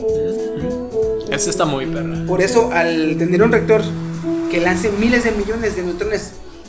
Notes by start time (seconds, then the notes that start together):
0.00 A3
0.60 B3
0.92 A3
1.26 G#3
1.52 F#3
1.80 E3
2.46 B3
3.03 E3
4.23 E4